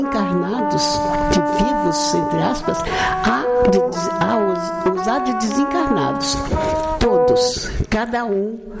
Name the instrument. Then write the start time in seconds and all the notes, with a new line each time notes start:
trombone
0.00 C#4
0.55 D4
2.61 E4
2.89 F#4
3.39 B3
3.93 E4
4.96 F#4
5.46 C#4
6.53 D#4
7.01 B3